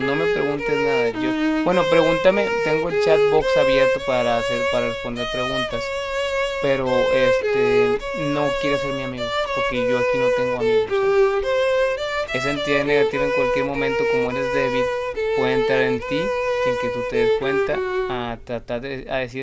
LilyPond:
\new Staff \with { instrumentName = "violin" } { \time 4/4 \tempo 4 = 105 gis'4 ais'4 dis'4 c''4 | ais'4 gis'4 c''4 cis''4~ | cis''4 dis''4 cis''2 | c''4 gis'4 cis''2 |
d''8 cis''8 b'4. a'8 g'4 | c''4 d''8 e''8 d''8 a'8 b'4 | ais'4 b'4. a'4. | b'2 a'8 g'8 fis'4 | }